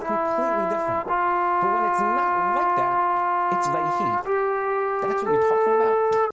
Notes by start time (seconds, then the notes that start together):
0.00 E4
1.08 F4
4.25 G4
5.25 A4